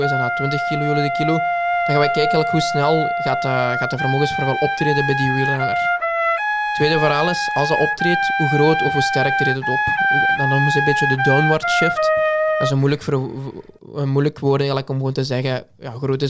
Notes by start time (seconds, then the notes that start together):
0.00 F5
3.97 G5
4.77 G#5
5.59 F5
6.00 E5
6.37 G#5
7.98 G5
9.61 G#5
9.97 G5
10.37 G#5
11.17 G5
11.61 F5
11.96 D#5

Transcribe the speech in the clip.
Is dat na 20 kilojoule de kilo? Dan gaan wij kijken hoe snel gaat, de, gaat de vermogensverval optreden bij die wielrenner. Tweede verhaal is, als dat optreedt, hoe groot of hoe sterk treedt het op? Dan noemen ze een beetje de downward shift. Dat is een moeilijk, een moeilijk woord eigenlijk om gewoon te zeggen, ja, groot is